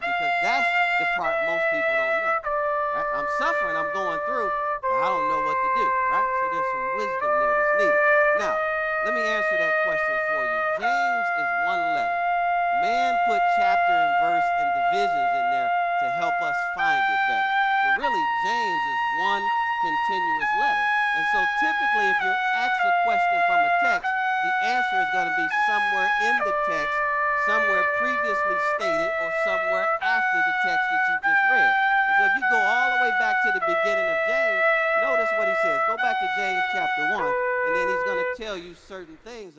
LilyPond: \new Staff \with { instrumentName = "trumpet" } { \time 4/4 \tempo 4 = 50 f''4 e''4 d''2 | c''2 d''4 dis''4~ | dis''4 f''2.~ | f''2 g''4 ais''4~ |
ais''4 gis''4. fis''8 f''4 | fis''4~ fis''16 gis''8. d''2 | e''4 fis''4 g''4 fis''4 | e''2 fis''4 b'4 | }